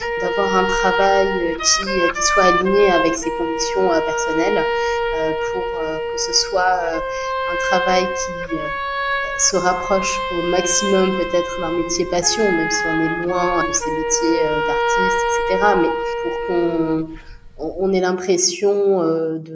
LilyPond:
\new Staff \with { instrumentName = "oboe" } { \time 4/4 \tempo 4 = 113 ais'2. dis''8 c''8 | d''4 c''4 ais'2~ | ais'1~ | ais'4 c''2. |
cis''2 c''2~ | c''2. gis'4~ | gis'4 cis''4 ais'2~ | ais'1 | }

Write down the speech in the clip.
d'avoir un travail qui, qui soit aligné avec ses convictions personnelles pour que ce soit un travail qui se rapproche au maximum peut-être d'un métier passion, même si on est loin de ces métiers euh, d'artiste, etc. Mais pour qu'on on ait l'impression euh,